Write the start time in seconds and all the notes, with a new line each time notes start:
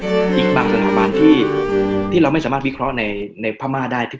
0.00 F#3 A3 A4 D5
0.28 D4 C5
0.58 G3 A#4
0.83 G4
1.10 D3 C4 F#4 A4
1.37 A#3 G4
1.66 G2 D4